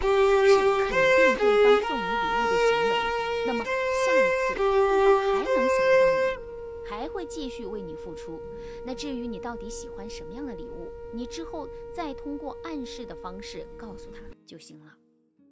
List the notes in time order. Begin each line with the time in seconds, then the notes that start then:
0.01 G4
0.90 C5
1.38 G#4
1.82 A#4
3.64 C5
4.57 G4
5.45 C5
6.36 A#4